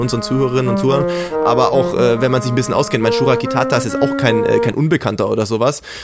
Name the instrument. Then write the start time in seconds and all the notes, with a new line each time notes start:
bassoon
0.01 G#3
0.64 G3
0.87 F3
1.29 D#3
1.72 F3
1.95 F#3
2.14 G#3
3.00 A#3
3.42 C4
3.86 C#4
4.26 A#3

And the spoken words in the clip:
unseren Zuhörerinnen und Zuhörern, aber auch äh, wenn man sich ein bisschen auskennt, mein Shura Kitata ist auch kein äh, kein Unbekannter oder sowas